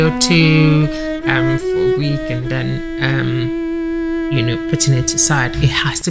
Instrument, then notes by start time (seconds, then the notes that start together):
viola
0.00 B3
0.38 C#4
0.81 D#4
1.21 E4
1.60 F#4
2.01 D#4
2.44 E4